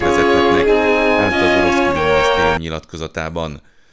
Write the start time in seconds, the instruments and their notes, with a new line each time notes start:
0.00 cello C#4, horn F4, violin G#4, oboe C#5
0.64 cello C4, horn D#4, oboe G#5
1.29 cello C#4, horn F4, violin D#5
1.64 violin C#5
1.95 cello A#3, horn A#4, oboe G5